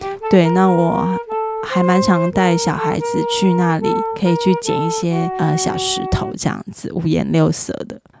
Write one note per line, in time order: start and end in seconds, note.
0.00 0.19 G4
0.20 0.41 A4
0.41 1.26 A#4
1.26 1.68 A4
1.69 2.32 C5
2.32 2.74 A#4
2.76 2.97 A4
2.97 3.78 A#4
3.78 4.20 A4
4.23 4.62 A#4
4.62 5.05 A4
5.07 6.34 F#4